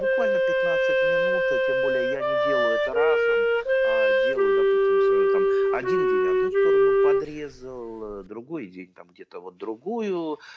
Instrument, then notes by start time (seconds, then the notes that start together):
clarinet
0.00 C5
2.18 D5
2.91 A#4
3.64 C5
4.35 G4
5.81 F#4
6.51 G4